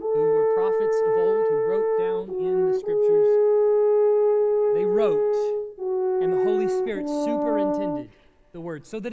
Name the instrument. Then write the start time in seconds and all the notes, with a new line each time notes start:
horn
0.00 A4
2.28 F#4
2.82 G#4
5.77 F#4
6.94 D4